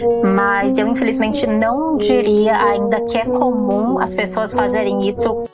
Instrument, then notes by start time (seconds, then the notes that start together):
tuba
0.00 A#3
0.61 C4
1.29 C#4
1.94 G#3
2.59 A#3
3.25 B3
3.87 F#3
4.51 B3
5.17 A#3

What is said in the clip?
Mas eu, infelizmente, não diria ainda que é comum as pessoas fazerem isso